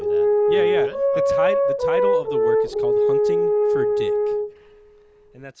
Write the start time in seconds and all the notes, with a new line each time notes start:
0.00 G#4
0.91 C#5
1.79 B4
2.24 A4
2.72 G#4